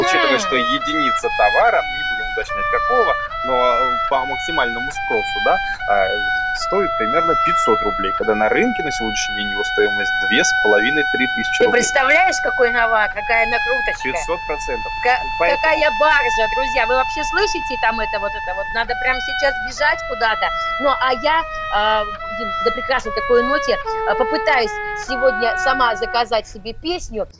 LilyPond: \new Staff \with { instrumentName = "oboe" } { \time 4/4 \tempo 4 = 73 cis''8 dis''8 e''8 gis''8 fis''4 d''4 | e''4 fis''4 g''4 fis''4 | e''2 fis''2~ | fis''1 |
gis''4 a''2.~ | a''2. fis''4 | e''2 dis''4 e''4 | cis''4 a'4 gis'8 fis'4. | }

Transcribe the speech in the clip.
учитывая, что единица товара, не будем уточнять какого, но по максимальному спросу, да, а, стоит примерно 500 рублей, когда на рынке на сегодняшний день его стоимость 2,5-3 тысячи Ты рублей. представляешь, какой навар, какая накруточка? 500 процентов. Ка- Поэтому- Какая баржа, друзья. Вы вообще слышите там это вот это вот? Надо прямо сейчас бежать куда-то. Ну, а я, э, Дим, до прекрасной такой ноте э, попытаюсь сегодня сама заказать себе песню.